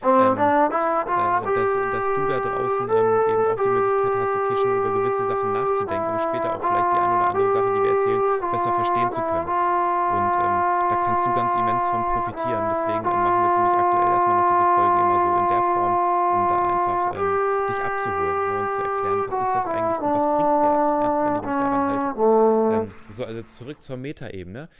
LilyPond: \new Staff \with { instrumentName = "trombone" } { \time 4/4 \tempo 4 = 84 c'8 d'8 e'8 f'8 g'2 | a'4 g'2.~ | g'16 e'4 f'4 g'4. f'16~ | f'8. e'8 f'2~ f'8.~ |
f'4~ f'16 e'4 f'4.~ f'16~ | f'1 | g'2. fis'8 e'8 | d'2 cis'4 a4 | }